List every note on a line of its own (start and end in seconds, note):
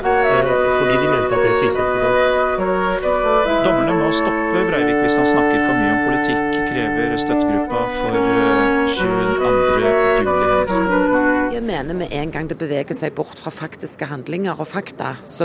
0.00 0.45 A#3
0.00 3.40 F#4
0.00 0.44 C#5
0.00 0.23 F#5
0.23 0.44 E5
0.44 1.31 B3
0.44 1.29 B4
0.44 1.29 D#5
1.29 1.75 A#3
1.29 1.71 C#5
1.29 1.73 C#5
1.73 2.57 B3
1.73 2.58 B4
1.73 2.58 D#5
2.57 2.99 F#3
2.57 3.00 A#4
2.57 3.01 C#5
3.01 3.22 B3
3.01 3.86 B4
3.01 3.45 D5
3.22 3.44 A3
3.45 3.87 G#3
3.45 4.71 E4
3.45 3.87 E5
3.87 4.71 A3
3.87 7.69 A4
3.87 4.71 C#5
4.71 7.26 D3
4.71 8.11 D4
4.71 9.37 F#5
7.27 7.67 D4
7.67 8.09 B3
7.67 8.12 B4
8.10 8.95 A#3
8.10 8.96 C#4
8.10 8.96 C#5
8.96 9.37 F#3
8.96 10.66 F#4
8.96 9.06 B4
9.08 9.39 A#4
9.37 9.80 B3
9.37 9.82 B4
9.37 9.80 D#5
9.80 10.22 A#3
9.80 10.25 C#5
9.80 10.23 E5
10.24 10.67 B3
10.24 10.66 B4
10.24 10.67 D5
10.66 11.07 F#3
10.66 10.88 E4
10.66 11.08 A#4
10.66 10.88 C#5
10.88 11.52 D4
10.88 11.53 B4
11.07 11.50 B2
11.07 11.54 F#4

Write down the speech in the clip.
eh, fordi de mente at det frikjente dem. Dommerne må stoppe Breivik hvis han snakker for mye om politikk, krever støttegruppa for 22. Eh. Jeg mener med en gang det beveger seg bort fra faktiske handlinger og fakta, så